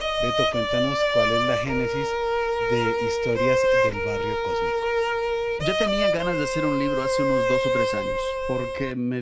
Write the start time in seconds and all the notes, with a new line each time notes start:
0.00 D#5
0.53 D5
1.67 A#4
3.34 C5
3.92 A#4
5.60 D#5
5.87 D5
6.18 C5